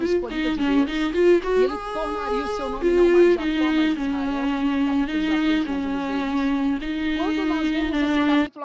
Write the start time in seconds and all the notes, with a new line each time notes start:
0.00 F4
0.30 D#4
0.58 C#4
0.86 D#4
1.13 F4
1.42 F#4
1.67 G#4
2.81 F4
3.38 D#4
3.96 C#4
5.07 D#4
5.65 C#4
6.81 D#4
7.92 D4